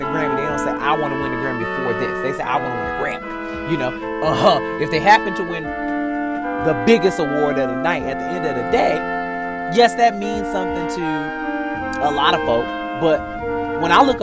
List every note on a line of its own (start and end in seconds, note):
0.00 0.78 A2
0.00 0.40 C#4
0.00 0.79 E4
0.00 0.40 A4
0.40 0.80 D4
0.40 0.79 B4
0.78 1.18 A3
0.78 1.60 E4
0.78 2.40 A4
0.78 1.58 C#5
1.21 1.59 G#3
1.58 2.39 F#3
1.58 2.40 F#4
1.58 2.38 D#5
2.38 3.20 E3
2.38 3.20 B3
2.38 3.20 G#4
2.38 3.98 E5
3.20 4.00 G#3
3.20 5.61 E4
3.20 4.00 B4
3.99 5.60 A3
3.99 6.40 A4
3.99 4.79 C5
4.80 5.60 C#5
5.61 6.41 D4
5.61 7.21 D4
5.61 7.22 F5
6.41 7.17 B3
6.41 7.96 G4
7.17 7.97 C4
7.17 10.18 C4
7.17 7.99 E5
7.96 10.20 F3
7.96 10.16 A4
7.96 10.98 F5
10.18 11.00 A#3
10.18 10.98 D4
10.18 11.81 A#4
10.98 11.40 D#4
10.98 13.41 D#4
10.98 12.58 G5
11.40 11.79 D4
11.79 12.19 C4
11.79 13.39 C5
12.20 12.60 A#3
12.58 13.39 G#3
12.58 14.18 F5
13.39 14.19 A#3
13.39 14.20 D4
13.39 13.79 A#4
13.79 14.19 G#4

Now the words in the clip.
a Grammy, they don't say I want to win a Grammy for this. They say I want to win a Grammy. You know, uh-huh. If they happen to win the biggest award of the night at the end of the day, yes, that means something to a lot of folk, but when I look